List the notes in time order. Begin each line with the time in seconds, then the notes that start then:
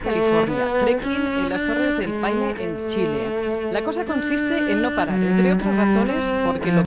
0.03 A3
0.47 B3
1.03 C#4
1.51 D4
2.05 G#3
2.56 A3
4.07 D4
5.08 F#3
5.61 G3
6.06 C4
6.64 F3